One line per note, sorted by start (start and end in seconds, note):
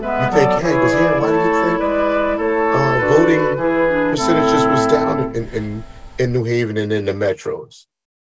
0.00 0.30 G#3
0.00 0.61 B3
0.00 0.31 B4
0.00 0.30 E5
0.30 0.60 F#3
0.30 0.61 A4
0.30 0.61 D5
0.61 1.20 E3
0.61 2.98 E4
0.61 1.21 G#4
0.61 0.91 C#5
0.91 1.20 D5
1.20 1.79 A3
1.20 1.79 A4
1.20 1.79 C#5
1.79 2.38 G#3
1.79 2.37 B4
1.79 2.38 D5
2.37 2.97 A3
2.37 3.55 A4
2.37 2.96 C#5
2.96 3.56 D3
2.96 3.57 F#4
2.96 4.15 B4
3.56 4.15 E3
3.56 3.88 E4
3.56 4.17 G#4
3.88 4.16 D4
4.15 5.36 A2
4.15 5.35 C4
4.15 5.36 E4
4.15 5.34 A4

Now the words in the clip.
you think? Yeah, he goes, Yeah, why do you think uh, voting percentages was down in, in, in New Haven and in the metros?